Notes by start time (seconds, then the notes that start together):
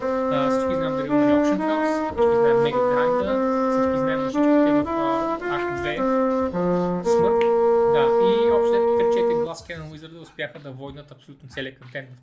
0.00 C4
1.08 D4
1.58 D#4
2.16 A#3
2.70 B3
3.25 C4
4.32 D4
4.85 E4
5.40 F4
5.96 C4
6.52 F3
7.03 A#3